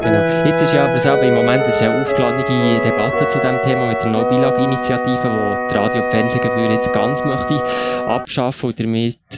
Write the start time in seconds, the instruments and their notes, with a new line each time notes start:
0.00 tuba E3, trombone B4, horn E5, trumpet G#5
1.03 tuba G#3, horn D#5, trumpet F#5
1.58 trombone A4
2.05 tuba C#4, trombone G#4, horn C#5, trumpet E5
2.58 tuba B3
3.11 tuba A#3, trombone F#4
4.14 tuba B3, horn B4, trumpet D#5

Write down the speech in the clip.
Genau. Jetzt ist ja aber so, im Moment ist eine aufgeladene Debatte zu dem Thema mit der No-Bilag-Initiative, wo die Radio- und Fernsehgebühr jetzt ganz möchte abschaffen und damit